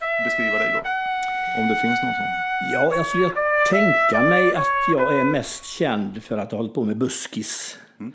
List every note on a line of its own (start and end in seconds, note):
0.00 0.83 E5
0.84 2.90 F#5
2.90 3.32 C#5
3.35 3.72 D5
3.72 4.13 E5
4.13 4.54 D5
4.55 4.97 C#5
4.97 5.39 B4